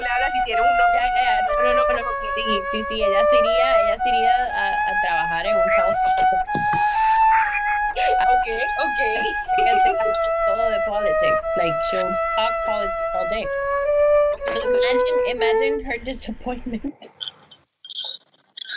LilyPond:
\new Staff \with { instrumentName = "flute" } { \time 4/4 \tempo 4 = 121 fis''4 f''4 fis''4 d''4 | cis''2 d''4 e''4 | fis''4 gis''2 e''4 | fis''4 gis''4 a''4 gis''4 |
fis''4 gis''2 fis''4 | e''2 dis''4 e''4~ | e''2. cis''4 | d''4 cis''8 b'4. a'4 | }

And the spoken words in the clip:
le hablas y tiene uno. ya, ya, ya, no, no, no, no, como que- sí, sí, sí, ella se iría, ella se iría a, a trabajar en un call center. Ok, ok. Que tenga todo de politics. Like, she'll talk politics all day. okay. So imagine, imagine her disappointment.